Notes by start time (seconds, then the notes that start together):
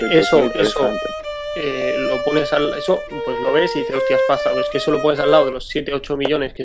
0.00 F5
0.40 D#5
1.23 D5
3.10 A#4
3.91 C5
4.32 D5
4.71 D#5
5.15 C5